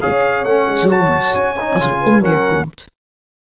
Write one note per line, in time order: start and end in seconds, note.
0.00 0.44 C#4
0.00 0.45 G#4
0.00 1.99 C#5
0.00 0.44 F5
0.44 0.66 A3
0.44 0.89 C#4
0.44 0.88 F#5
0.67 0.89 G#3
0.89 1.33 F#3
0.89 1.55 F#4
0.89 1.34 A5
1.34 1.78 C#4
1.34 2.22 G#5
1.60 1.80 D#4
1.79 2.20 C#3
1.79 2.21 F4
2.00 2.21 B4
2.20 2.64 F#3
2.20 2.64 C#4
2.20 2.64 A#4
2.20 2.64 F#5